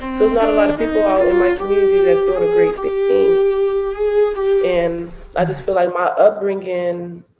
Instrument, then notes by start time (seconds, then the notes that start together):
viola
0.00 C4
0.40 D4
0.78 D#4
1.18 F4
1.58 G4
2.35 G#4
2.76 G4
3.94 G#4
4.35 G4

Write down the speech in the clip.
So it's not a lot of people out in my community that's doing a great thing. And I just feel like my upbringing